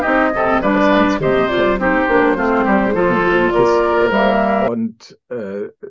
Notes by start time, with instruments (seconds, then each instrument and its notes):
0.00 bassoon C4, clarinet D#4, oboe G4, flute D#5
0.33 bassoon C3, clarinet C4, oboe A4
0.61 bassoon G3, clarinet D4, oboe B4, flute D5
1.19 bassoon C3, clarinet G4, oboe C5, flute D#5
1.48 clarinet F4, flute D5
1.78 bassoon C4, clarinet D#4, oboe G4, flute C5
2.08 bassoon A#3, clarinet D4
2.36 bassoon A3, clarinet C4, oboe F4
2.64 bassoon G3, oboe G4
2.93 bassoon F3, clarinet F4, oboe A4
3.50 bassoon A#3, oboe A#4, flute D5
4.10 bassoon G3, clarinet A#3, flute E5